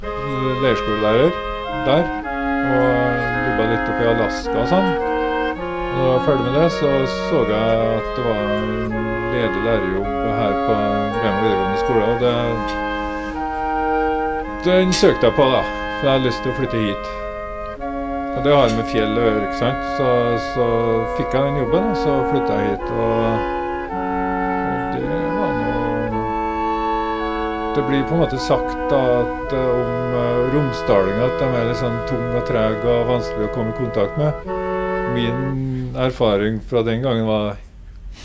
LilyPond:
<<
  \new Staff \with { instrumentName = "flute" } { \time 4/4 \tempo 4 = 54 dis''4. f''16 fis''16 f''2 | fis''4 gis''4 dis''2 | cis''4 f''4 g''4 gis''4 | g''4 gis''2 dis''4 |
f''2.~ f''8 fis''8~ | fis''8 gis''4 fis''4 gis''4 a''8~ | a''8 fis''2 e''4.~ | e''2. cis''4 | }
  \new Staff \with { instrumentName = "oboe" } { \time 4/4 c''2 gis'2 | ais'8 c''8 cis''2 c''4 | gis'4 cis''2 c''4 | ais'4 c''2. |
cis''1~ | cis''8 b'4 a'4 b'4 cis''8~ | cis''4. b'2~ b'8~ | b'2. a'4 | }
  \new Staff \with { instrumentName = "clarinet" } { \time 4/4 gis'4. dis'8 cis'4 dis'4 | cis'8 dis'8 f'8 cis'8 ais'4 gis'8 fis'8 | f'4 gis'4 ais'4 dis'4~ | dis'2. gis'4~ |
gis'2.~ gis'8 cis'8~ | cis'8 f'4 cis'4 d'4 e'8~ | e'4. dis'4 gis'4.~ | gis'2. fis'4 | }
  \new Staff \with { instrumentName = "bassoon" } { \time 4/4 gis2 cis'4 c'4 | ais4 f4 fis4 gis4 | cis4 cis'4 ais4 gis4 | dis4 gis2. |
cis'2~ cis'8 b4 ais8~ | ais8 cis4 fis4 b4 a8~ | a4. b4 e4.~ | e2. fis4 | }
>>